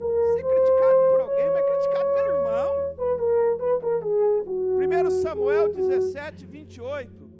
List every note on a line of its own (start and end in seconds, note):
0.00 0.42 A#4
0.42 1.25 C5
1.25 2.95 C#5
2.97 3.18 B4
3.18 3.59 A#4
3.59 3.80 B4
3.82 4.02 A#4
4.02 4.44 G#4
4.46 5.31 F#4
5.33 5.74 G#4
5.74 6.16 F#4